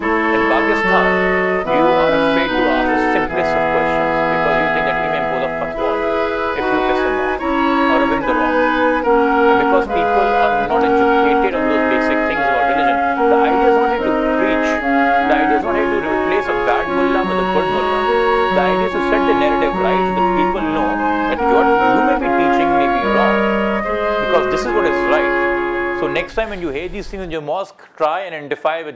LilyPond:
<<
  \new Staff \with { instrumentName = "flute" } { \time 4/4 \tempo 4 = 73 cis''4 dis''4 e''4 fis''4 | e''1 | fis''8 gis''8 ais''4 gis''4 fis''4 | f''4 fis''4 dis''4 f''4 |
fis''4 dis''4 f''8 fis''8 gis''4~ | gis''4 ais''2 gis''4 | ais''4 gis''4 fis''4 f''4 | dis''2 cis''2 | }
  \new Staff \with { instrumentName = "oboe" } { \time 4/4 a'2 b'4. a'8 | gis'2. b'4~ | b'4 cis''4 b'4 ais'4 | b'4 ais'4 gis'2 |
ais'4. gis'4. cis''4~ | cis''1~ | cis''4. c''8 ais'4 gis'8 cis''8~ | cis''4 c''4 gis'2 | }
  \new Staff \with { instrumentName = "clarinet" } { \time 4/4 e'4 fis'4 b8 cis'8 dis'4 | b2. gis'4 | fis'4 e'4 dis'4 cis'4 | gis'4 cis'4 dis'4 cis'4~ |
cis'4 dis'4 cis'8 dis'8 f'8 fis'8 | gis'8 f'8 fis'2 f'4 | fis'8 f'8 dis'4 cis'8 dis'8 f'4 | ais'4 gis'8 fis'8 f'2 | }
  \new Staff \with { instrumentName = "bassoon" } { \time 4/4 a8 gis8 fis4 e4 b,4 | e2. e'4 | dis'4 cis'4 b4 ais4 | gis4 ais4 c'4 cis'4 |
ais4 c'4 cis'4 cis8 dis'8 | f'8 cis'8 fis8 gis8 ais8 fis8 cis'4 | fis4 gis4 ais8 c'8 cis'4 | g4 gis4 cis2 | }
>>